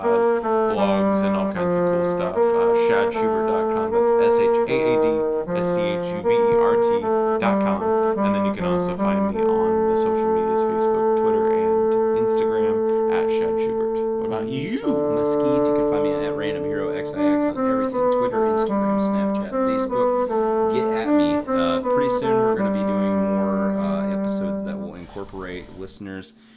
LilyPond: \new Staff \with { instrumentName = "bassoon" } { \time 4/4 \tempo 4 = 77 ais8 a8 g4 f4 ais4 | a4 ais4 dis4 f4 | ais4 a8 g8 a8 g8 f8 g8 | a1~ |
a2. d4~ | d2 d'8 c'8 b8 a8 | g4 c'8 b8 a4 d'8 c'8 | b8 a8 g2. | }